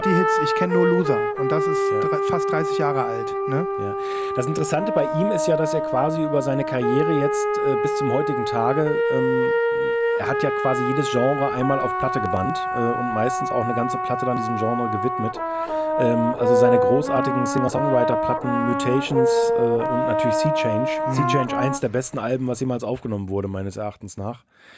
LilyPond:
\new Staff \with { instrumentName = "trombone" } { \time 4/4 \tempo 4 = 88 a'4 ais'8 gis'8 g'2~ | g'2. dis'4~ | dis'2 gis'2~ | gis'4 ais'2 gis'4~ |
gis'4 fis'2.~ | fis'2~ fis'8 e'8 dis'4 | b4 cis'4 dis'4 cis'4 | ais4 dis'2 f'8 cis'8 | }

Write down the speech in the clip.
die Hits? Ich kenne nur Loser. Und das ist Ja. fast 30 Jahre alt. Ne? Ja. Das Interessante bei ihm ist ja, dass er quasi über seine Karriere jetzt äh, bis zum heutigen Tage, ähm, er hat ja quasi jedes Genre einmal auf Platte gebannt äh, und meistens auch eine ganze Platte dann diesem Genre gewidmet. Ähm, also seine großartigen Singer-Songwriter-Platten Mutations äh, und natürlich Sea Change. Sea Change, eins der besten Alben, was jemals aufgenommen wurde, meines Erachtens nach.